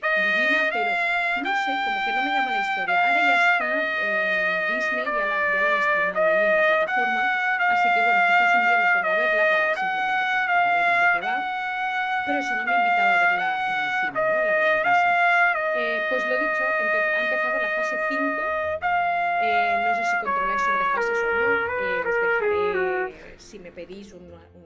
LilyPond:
\new Staff \with { instrumentName = "trumpet" } { \time 4/4 \tempo 4 = 83 dis''4 f''4 g''2 | f''4 dis''2 d''4~ | d''8 dis''4 fis''4 f''4.~ | f''8 dis''4 fis''4 f''4 fis''8~ |
fis''4. f''4 fis''4 dis''8~ | dis''8 f''4 dis''2~ dis''8~ | dis''2 f''2 | cis''4 ais'4 b'8 ais'8 gis'8 fis'8 | }